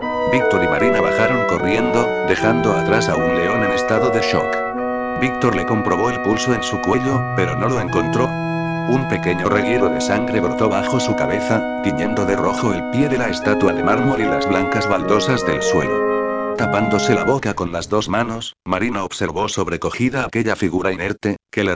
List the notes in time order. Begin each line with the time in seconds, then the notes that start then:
0.00 B3 D#4 B4 B5
0.38 A3 F#5
0.76 G3 E4 E5
1.56 F#3 D#4 A4 F#5
2.36 E3 E4 G4 G5
3.13 B3 F#4 B4 D#5
3.93 A#3 C#5 E5
4.72 B3 B4 D#5
7.11 B2
7.87 E3 E4 G#5
9.46 B3 D#4 F#5
13.41 C4 G#4 G#5
13.79 F#5
14.19 C#4 F5
15.00 F#3 A#4 D#5
15.39 C4
15.61 A#3
15.78 G#3 C4 G#4
16.57 C#3 G#3 F5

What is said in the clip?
Víctor y Marina bajaron corriendo, dejando atrás a un león en estado de shock. Víctor le comprobó el pulso en su cuello, pero no lo encontró. Un pequeño reguero de sangre brotó bajo su cabeza, tiñendo de rojo el pie de la estatua de mármol y las blancas baldosas del suelo. Tapándose la boca con las dos manos, Marina observó sobrecogida aquella figura inerte, que le